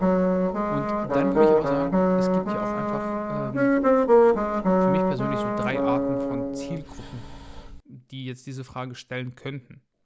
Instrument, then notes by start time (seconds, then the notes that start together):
bassoon
0.00 F#3
0.53 G#3
1.08 C#3
1.34 D#3
1.62 C#3
1.91 F#3
2.44 G#3
3.53 C#4
3.83 C4
4.07 A#3
4.35 G#3
4.63 F#3
5.17 G#3
5.71 C#3